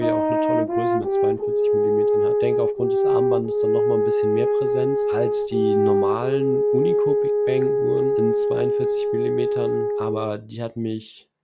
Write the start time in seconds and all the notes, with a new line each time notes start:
0.00 D#4
0.67 F4
1.02 G4
1.39 G#4
2.76 G4
3.43 G#4
5.50 G4
6.18 G#4